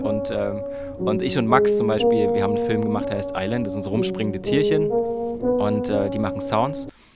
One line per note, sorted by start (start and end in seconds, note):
0.00 0.98 C#4
0.99 1.48 F#3
1.48 1.97 G#3
1.99 2.97 A#3
2.97 3.95 C#4
3.95 4.44 F#3
4.45 4.90 G#3
4.90 5.39 A#3
5.42 5.90 B3
5.90 6.88 C#4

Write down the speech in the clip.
und ähm, und ich und Max zum Beispiel, wir haben einen Film gemacht, der heißt Island. Das sind so rumspringende Tierchen und äh, die machen Sounds.